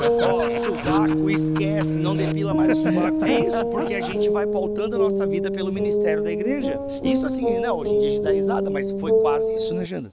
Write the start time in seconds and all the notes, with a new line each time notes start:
0.00 A#3
0.84 D#3
2.50 D#4
3.30 A#3
4.12 G#3
4.94 G3
5.76 G#3
6.61 C#4
7.04 C4
7.42 A#3
7.83 G#3
8.24 G3
9.06 A3